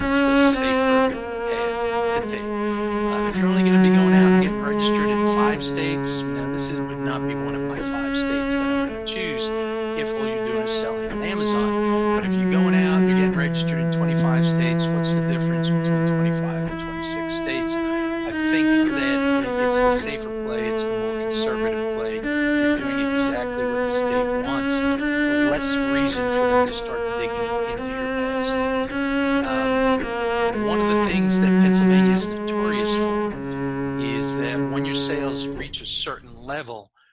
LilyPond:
\new Staff \with { instrumentName = "cello" } { \time 4/4 \tempo 4 = 54 cis'8 c'8 ais4 gis4 fis4 | gis4 cis2 cis'4 | a2 gis4 fis4 | e2. e'4~ |
e'8 dis'8 cis'8 b8 a2 | d'8 cis'8 b4 cis'8 d'8 cis'8 b8 | ais4 c'4 cis'8 c'8 ais8 gis8 | fis4 gis4 cis2 | }